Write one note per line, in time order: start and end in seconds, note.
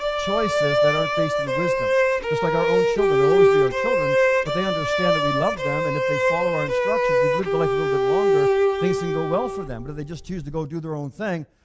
0.00 1.46 D5
1.46 2.21 C5
2.22 2.96 A#4
2.96 3.70 G4
3.71 4.45 C5
4.45 5.56 D5
5.58 6.68 C5
6.68 7.42 B4
7.44 9.66 G4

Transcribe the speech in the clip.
choices that aren't based in wisdom. Just like our own children, they'll always be our children, but they understand that we love them, and if they follow our instructions, we've lived the life a little bit longer, things can go well for them. But if they just choose to go do their own thing,